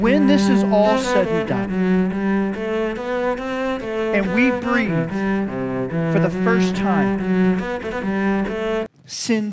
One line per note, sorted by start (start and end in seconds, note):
0.03 0.85 G3
0.85 1.03 C4
1.03 1.24 B3
1.24 1.45 A3
1.49 1.68 G3
1.68 2.10 F#3
2.11 2.54 G3
2.54 2.96 A3
2.96 3.38 B3
3.38 3.80 C4
3.80 4.23 A3
4.26 4.63 B3
4.63 4.84 C4
4.87 5.08 E3
5.10 5.47 G3
5.47 5.89 C3
5.91 6.31 E3
6.31 6.74 F#3
6.76 7.19 G3
7.19 7.59 F#3
7.59 7.80 B3
7.82 7.92 A3
7.92 8.02 B3
8.02 8.44 G3
8.48 8.86 A3